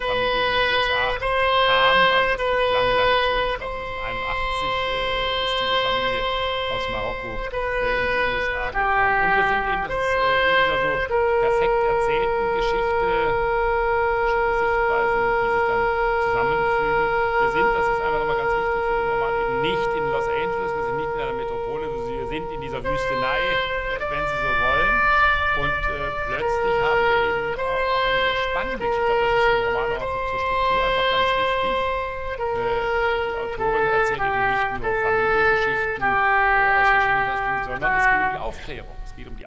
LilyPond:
\new Staff \with { instrumentName = "oboe" } { \time 4/4 \tempo 4 = 50 b'4 c''4 b'4 c''4~ | c''2~ c''16 b'4 g'8.~ | g'16 c''4 ais'2~ ais'8.~ | ais'1~ |
ais'2. c''4 | d''2 ais'4 c''4 | ais'4 c''2 ais'4 | a'8 g'8 a'4 g'4. fis'8 | }